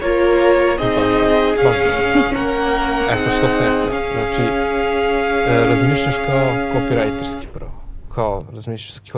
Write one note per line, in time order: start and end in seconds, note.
0.00 0.77 A#3
0.00 0.79 F4
0.00 0.78 A#4
0.00 0.78 C#5
0.77 1.55 C4
0.77 1.56 D#4
0.77 2.34 G#4
0.77 1.56 D#5
1.56 2.34 C#4
1.56 3.12 C#4
1.56 2.34 F5
2.34 3.12 A#3
2.34 3.12 A#4
2.34 3.90 F#5
3.12 3.90 C4
3.12 3.90 D#4
3.12 7.41 G#4
3.90 7.41 C#4
3.90 7.41 F5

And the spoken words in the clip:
baš dobro. Baš dobro. E sad što sam ja hteo? Znači, e, razmišljaš kao copywriterski prvo. Kao razmišljaš